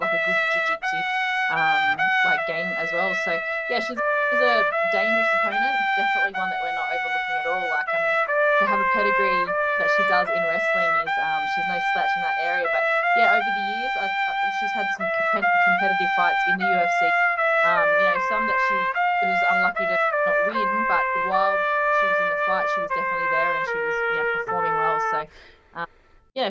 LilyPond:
\new Staff \with { instrumentName = "trumpet" } { \time 4/4 \tempo 4 = 76 e''4 fis''4 g''8 fis''8 e''4~ | e''4 d''4 e''4 g''4 | fis''2 e''8 d''8 c''4 | d''4 e''4 g''2 |
e''8 f''8 g''2 e''8 f''8 | g''4 f''4 e''8 d''8 c''4 | f''4 e''8 d''8 c''4 d''4~ | d''4 c''4 ais'4 a'4 | }